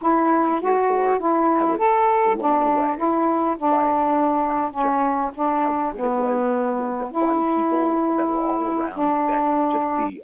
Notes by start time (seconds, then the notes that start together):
0.01 E4
0.60 F#4
1.19 E4
1.77 A4
2.39 D4
2.97 E4
3.58 D4
4.71 C#4
5.34 D4
5.95 B3
7.11 E4
8.93 D4